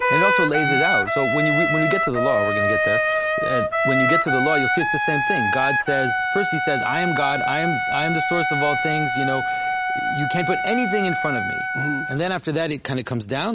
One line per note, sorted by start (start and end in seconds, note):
0.00 0.52 B4
0.52 1.05 F#5
1.06 2.12 E5
2.14 3.71 D#5
3.71 4.24 E5
4.26 4.79 F#5
4.79 5.85 G#5
5.86 12.20 F#5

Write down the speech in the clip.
And it also lays it out. So when you when we get to the law, we're going to get there. Uh, when you get to the law, you'll see it's the same thing. God says first, He says, "I am God. I am I am the source of all things." You know, you can't put anything in front of me. And then after that, it kind of comes down.